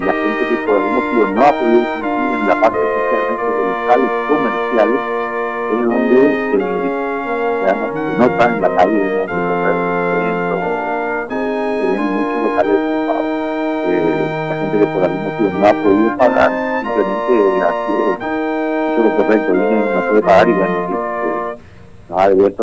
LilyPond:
<<
  \new Staff \with { instrumentName = "trumpet" } { \time 4/4 \tempo 4 = 89 dis''4 f''4 g''4 f''4 | dis''4 d''2.~ | d''8. dis''4 f''2 fis''16~ | fis''16 f''8 dis''4 f''2~ f''16~ |
f''8. gis''2 g''4~ g''16~ | g''1 | a''4 ais''2 g''4~ | g''4 f''4 dis''4 d''4 | }
  \new Staff \with { instrumentName = "horn" } { \time 4/4 ais'1 | c''4 ais'2.~ | ais'8. gis'2 ais'4~ ais'16~ | ais'4.~ ais'16 a'2 ais'16~ |
ais'8. gis'4 ais'2~ ais'16~ | ais'1 | c''4 d''2 ais'4~ | ais'4 c''4 ais'8 a'8 ais'4 | }
  \new Staff \with { instrumentName = "trombone" } { \time 4/4 g'4 f'4 dis'4 f'4~ | f'1~ | f'8. dis'4 cis'2~ cis'16~ | cis'8. c'8 ais8 c'2 d'16~ |
d'8. dis'4 f'4 dis'4~ dis'16~ | dis'2. g'8 f'8 | dis'4 f'2 dis'4~ | dis'4. c'8 f'2 | }
  \new Staff \with { instrumentName = "tuba" } { \time 4/4 dis'4 d'4 dis'4 d'4 | a4 ais2.~ | ais8. c'4 cis'4 ais4 dis16~ | dis16 f8 fis4 f2 ais16~ |
ais8. c'4 d'4 dis'4~ dis'16~ | dis'8. dis2~ dis16 dis'8 d'8 | c'4 ais2 dis'4~ | dis'4 a4 f4 ais4 | }
>>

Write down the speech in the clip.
la gente que por algún motivo no ha podido cumplir en la parte especialmente de locales comerciales, es donde eh, se nota en la calle, de recorrer el centro, se ven muchos locales desocupados eh, la gente que por algún motivo no ha podido pagar, simplemente ha sido, hizo lo correcto, vino y no puede pagar y bueno, listo, se nos ha devuelto